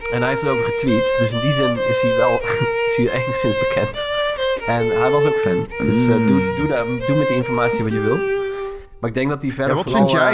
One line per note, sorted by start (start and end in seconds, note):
0.00 0.86 A#4
0.86 1.30 C5
1.31 1.75 D5
1.75 2.39 C5
2.39 3.05 A#4
3.06 3.93 C5
3.94 4.36 D5
4.36 4.58 C5
4.59 4.78 A#4
4.78 5.66 A4
5.70 6.99 A#4
6.99 7.41 C5
7.41 7.85 A#4
7.90 8.77 G4